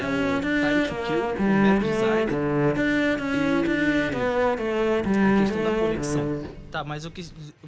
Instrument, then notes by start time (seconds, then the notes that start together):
cello
0.00 C#4
0.42 D4
0.88 A#3
1.38 G3
1.81 A3
2.29 D3
2.75 D4
3.18 C#4
3.66 D4
4.12 B3
4.58 A3
5.05 G3
5.49 A3
5.97 D3